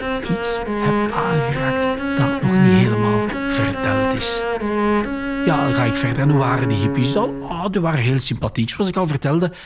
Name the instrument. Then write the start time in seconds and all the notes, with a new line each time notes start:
cello
0.00 C4
0.23 A#3
0.66 G#3
1.09 A#3
1.54 C4
1.98 C#4
2.42 F#3
2.85 G#3
3.32 C#4
3.73 C4
4.18 A#3
4.60 G#3
5.04 C#4
6.15 C#3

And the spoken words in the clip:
iets heb aangeraakt dat nog niet helemaal verteld is. Ja, dan ga ik verder. En hoe waren die hippies dan? Oh, die waren heel sympathiek, zoals ik al vertelde.